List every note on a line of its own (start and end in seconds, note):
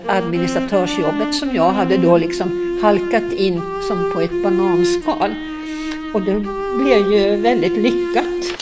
0.04 0.33 A#3
0.33 0.69 C4
0.71 1.42 D4
1.44 2.12 C4
2.12 3.55 F4
3.56 4.28 G4
4.30 5.00 F4
5.00 6.43 D#4
6.44 7.13 G4
7.13 8.56 F4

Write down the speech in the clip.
administratörsjobbet som jag hade då liksom halkat in som på ett bananskal. Och det blev ju väldigt lyckat.